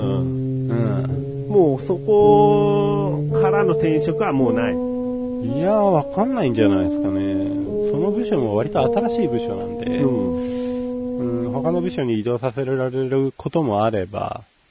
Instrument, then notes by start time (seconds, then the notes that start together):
tuba
0.00 C3
1.10 C#3
2.20 D3
3.29 A3
4.39 B3
5.46 C#4
6.56 D4
7.67 G#3
8.76 A#3
9.84 B3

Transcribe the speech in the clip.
ん。うん。もうそこからの転職はもうない。いやー、わかんないんじゃないですかね。その部署も割と新しい部署なんで、うん。うん、他の部署に移動させられることもあれば、